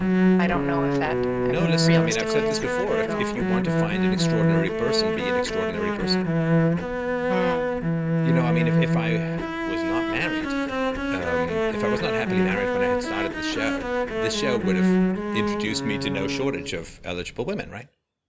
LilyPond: \new Staff \with { instrumentName = "cello" } { \time 4/4 \tempo 4 = 115 fis4 cis4 b,4 e4 | a4 b8 a8 gis8 fis8 e8 fis8 | e4 a4 b8 a8 gis8 fis8 | e4 b2 e4~ |
e2 e'4. dis'8 | cis'8 c'8 cis'8 b8 a8 gis8 a8 fis8 | b4 e'8 dis'8 cis'8 b8 a8 gis8 | fis4 gis4 cis2 | }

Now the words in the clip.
I don't know if that. I no, mean, listen. I mean, I've said this before. If go. if you want to find an extraordinary person, be an extraordinary person. Hmm. You know, I mean, if if I was not married, um, if I was not happily married when I had started this show, this show would have introduced me to no shortage of eligible women, right?